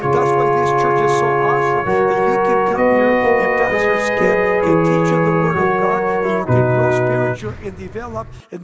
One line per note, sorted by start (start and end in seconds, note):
0.00 1.85 C#3
0.00 1.85 F4
0.00 1.85 G#4
0.00 2.77 C#5
1.85 2.76 F#3
1.85 3.70 F#4
1.85 2.77 A#4
2.76 3.22 B3
2.76 5.55 B4
2.76 4.61 D#5
3.22 3.68 A#3
3.69 4.16 G#3
3.69 5.53 G#4
4.19 4.62 F#3
4.61 5.55 E3
4.61 6.46 C#5
5.53 6.47 F#3
5.53 6.22 F#4
5.53 6.44 A#4
6.22 6.45 E4
6.44 7.40 B2
6.44 7.37 D#4
6.44 7.37 F#4
6.44 7.39 B4